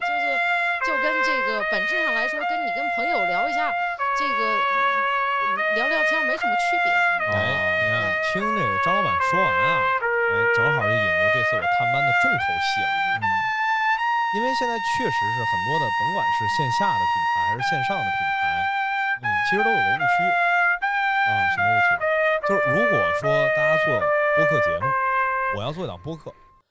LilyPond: \new Staff \with { instrumentName = "trumpet" } { \time 4/4 \tempo 4 = 75 f''4 c''4 dis''4 f''4~ | f''4 cis''2 dis''4 | f''4 dis''4. cis''4 c''8~ | c''8 ais'4 dis''4 f''4 g''8~ |
g''8 a''4 ais''2~ ais''8~ | ais''2 g''2 | gis''8 g''8 f''4 g''4 f''8 dis''8 | d''4 dis''4 d''4 c''4 | }